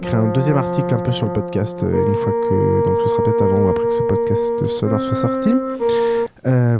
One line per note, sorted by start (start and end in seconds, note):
0.00 1.90 F3
1.90 4.81 A#3
4.83 5.78 C4
5.78 6.26 A#3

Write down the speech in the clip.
créé un deuxième article un peu sur le podcast, une fois que. Donc ce sera peut-être avant ou après que ce podcast sonore soit sorti. Euh,